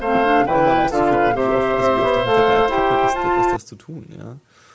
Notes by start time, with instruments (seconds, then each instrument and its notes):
0.00 bassoon A3, clarinet C4, oboe C5, flute F5
0.24 clarinet D4
0.46 bassoon E3, clarinet E4, oboe B4, flute G5
0.90 bassoon D3, clarinet F4, oboe A4, flute F5
1.11 oboe B4
1.32 bassoon C3, clarinet G4, oboe C5, flute E5
1.79 bassoon C4
2.02 bassoon B3
2.25 bassoon A3, clarinet A4, flute F5
2.67 bassoon E4, clarinet G4, flute G5
3.12 clarinet F4, bassoon F4, flute A5